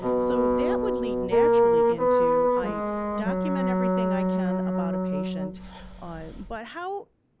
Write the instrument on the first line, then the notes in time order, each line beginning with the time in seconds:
bassoon
0.00 B2
1.30 A#3
1.97 B3
2.61 G#3
3.23 F#3